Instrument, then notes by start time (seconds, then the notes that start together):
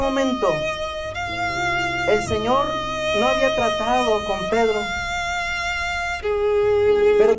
violin
0.01 D#5
1.14 F5
2.27 D#5
4.52 F5
6.22 G#4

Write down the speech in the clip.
momento el Señor no había tratado con Pedro, pero